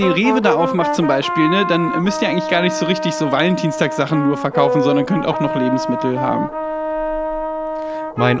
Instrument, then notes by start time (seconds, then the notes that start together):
trombone
0.00 C4
0.23 A3
0.42 A#3
0.57 C4
0.79 D4
1.01 D#4
1.22 F4
2.06 D#4
4.09 C#4
4.52 B3
5.07 C#4
5.32 D#4
6.14 D4
6.51 D#4
8.17 G#4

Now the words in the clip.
ihr Rewe da aufmacht zum Beispiel, ne, dann müsst ihr eigentlich gar nicht so richtig so Valentinstagssachen nur verkaufen, sondern könnt auch noch Lebensmittel haben. Mein